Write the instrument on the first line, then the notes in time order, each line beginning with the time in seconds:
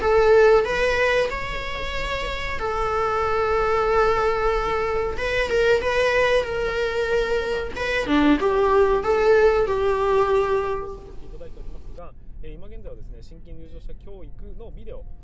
viola
0.00 A4
0.64 B4
1.30 C#5
2.59 A4
5.17 B4
5.50 A#4
5.81 B4
6.43 A#4
7.76 B4
8.06 D4
8.40 G4
9.03 A4
9.66 G4